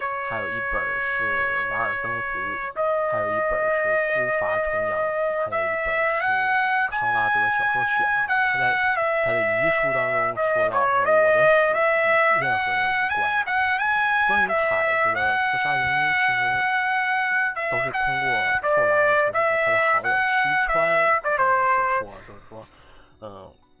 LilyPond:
\new Staff \with { instrumentName = "trumpet" } { \time 4/4 \tempo 4 = 87 cis''1 | dis''1 | e''4 fis''4 gis''2 | fis''4 e''2 dis''8 cis''8 |
dis''4 e''4 fis''4 gis''8 fis''8 | gis''4 e''4 fis''2~ | fis''4. e''8 fis''4 d''4 | e''4 fis''4 e''8. d''16 c''4 | }